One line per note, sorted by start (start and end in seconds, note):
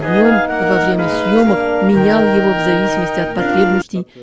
0.00 0.50 B3
0.00 1.44 D#4
0.00 0.48 G#4
0.00 0.23 D#5
0.23 0.47 F5
0.47 0.97 A#3
0.47 0.96 A#4
0.47 0.95 F#5
0.97 1.45 G#3
0.97 1.45 B4
0.97 1.93 F5
1.45 1.94 A#3
1.45 1.91 D4
1.45 3.82 A#4
1.91 2.88 D#3
1.91 3.35 D#4
1.91 3.36 G5
2.88 3.36 D#4
3.36 3.82 D4
3.36 3.82 F4
3.36 3.82 F5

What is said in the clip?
днем, во время съемок, менял его в зависимости от потребностей